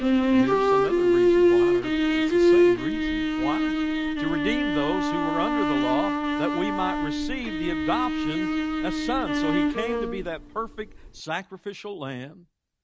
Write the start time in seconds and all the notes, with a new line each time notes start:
0.00 C4
0.47 G4
0.88 F4
1.84 D#4
2.30 F4
2.77 D#4
4.15 D4
7.46 D#4
9.26 D4
9.74 A#3